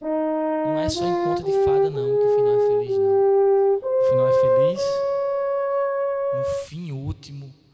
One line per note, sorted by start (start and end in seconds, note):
0.01 0.94 D#4
0.94 1.42 F4
1.43 1.91 G4
1.93 2.85 G#4
2.85 3.81 G4
3.82 4.74 C5
4.74 6.65 C#5